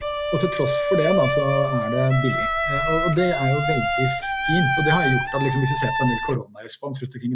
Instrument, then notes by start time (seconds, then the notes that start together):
violin
0.01 D5
2.10 E5
3.17 F5
4.21 G5
5.26 A5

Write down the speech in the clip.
Og til tross for det, da, så er det billig. Eh, og, det er jo veldig fint. Og det har gjort at liksom, hvis du ser på en del koronarespons rundt omkring